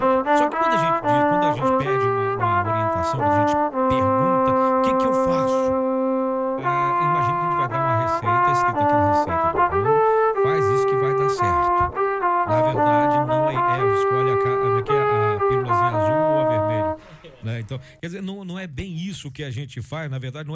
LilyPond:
\new Staff \with { instrumentName = "trombone" } { \time 4/4 \tempo 4 = 113 c'8 d'8 e'4 d'4 c'8 g'8~ | g'8 f'8 e'4 d'4 c'4~ | c'1~ | c'8 f'2 e'4 f'8~ |
f'8 d'4 e'8 f'16 g'16 a'4 g'8~ | g'4. f'4 g'8 f'8 dis'8 | d'4 dis'8 f'8 g'2 | gis'4 g'8 f'8 dis'2 | }